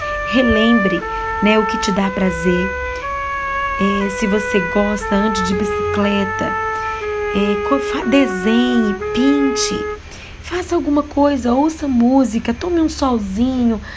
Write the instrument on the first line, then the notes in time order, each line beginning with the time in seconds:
trumpet
0.00 D5
1.00 A4
2.02 B4
3.01 C#5
4.00 B4
5.01 A4
5.50 G#4
6.02 A4
7.01 G#4
8.01 F#4
9.00 G#4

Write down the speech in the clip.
Relembre né, o que te dá prazer. É, se você gosta, ande de bicicleta. É, desenhe, pinte. Faça alguma coisa, ouça música, tome um solzinho